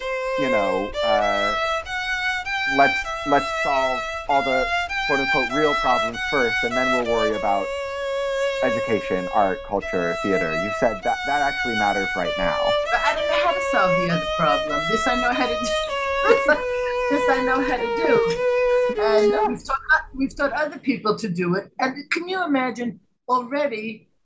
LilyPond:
\new Staff \with { instrumentName = "violin" } { \time 4/4 \tempo 4 = 98 c''4. d''8 e''4 fis''4 | g''4 e''2 f''4 | g''4 e''4 fis''4 e''8 d''8 | cis''1 |
e''2 fis''2 | d''4 e''8 d''8 cis''4 dis''4 | e''4 dis''4 cis''4 b'4~ | b'4 ais'4 b'4 gis'4 | }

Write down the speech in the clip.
you know, uh, let's let's solve all the quote unquote real problems first and then we'll worry about education art culture theater. You've said that that actually matters right now. But i don't know how to solve the other problem. This i know how to do. This, i know how to do and uh, we've taught, we've taught other people to do it and can you imagine already